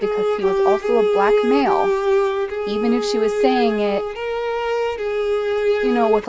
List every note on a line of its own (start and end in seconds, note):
0.00 0.41 G#4
0.41 0.81 G4
0.81 1.65 G#4
1.65 2.48 G4
2.49 4.14 G#4
4.14 4.97 A#4
4.97 6.22 G#4